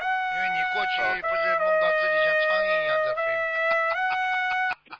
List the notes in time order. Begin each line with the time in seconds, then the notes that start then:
0.00 F#5
1.22 E5
1.59 D#5
3.16 E5
3.94 F#5